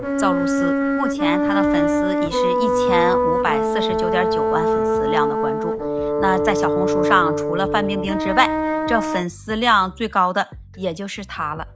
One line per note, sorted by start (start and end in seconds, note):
0.00 1.15 C#4
1.17 2.30 D4
2.30 3.45 B3
3.45 5.75 A3
5.78 8.07 D3
8.07 9.22 D#4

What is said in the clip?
赵露思目前她的粉丝已是一千五百四十九点九万粉丝量的关注。那在小红书上，除了范冰冰之外，这粉丝量最高的也就是他了。